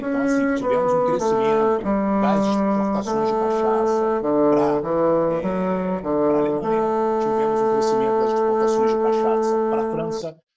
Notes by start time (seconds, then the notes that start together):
0.00 C#4
0.61 B3
1.19 A3
1.84 G3
3.04 A3
4.22 D3
4.82 E3
5.42 F#3
6.02 D3
6.61 A3